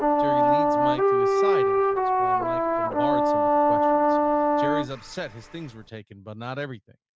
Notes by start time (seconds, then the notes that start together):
0.00 D4
0.97 G4
1.95 F#4
2.41 E4
2.91 D4